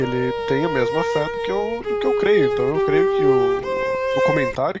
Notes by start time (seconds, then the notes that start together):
0.00 A#4
1.84 G#4
2.74 G4
3.62 C5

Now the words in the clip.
ele tem a mesma fé do que eu, do que eu creio, então eu creio que o, o comentário